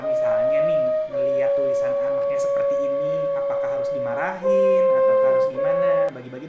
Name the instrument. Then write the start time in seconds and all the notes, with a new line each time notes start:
horn
0.00 D#5
1.11 C#5
4.41 C5
5.54 C#5